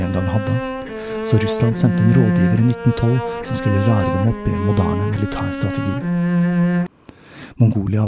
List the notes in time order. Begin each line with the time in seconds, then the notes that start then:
0.00 C4
0.88 A3
1.72 F3
2.58 A#3
3.44 C4
4.27 G#3
5.15 C#4
6.01 F3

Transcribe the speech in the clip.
en gang hadde. Så Russland sendte inn rådgiver i 1912 som skulle lære dem opp i moderne militær strategi. Mongolia